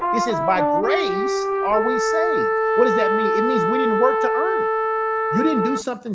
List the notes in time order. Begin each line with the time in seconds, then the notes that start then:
0.00 F4
0.28 E4
0.56 D4
0.83 G4
1.73 A4